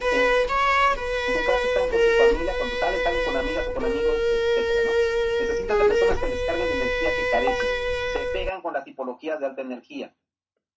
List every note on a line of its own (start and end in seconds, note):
0.00 0.48 B4
0.48 0.95 C#5
0.96 1.90 B4
1.92 2.35 A#4
2.35 3.77 B4
3.80 5.69 A#4
5.69 5.91 G#4
5.91 6.14 A#4
6.16 8.49 B4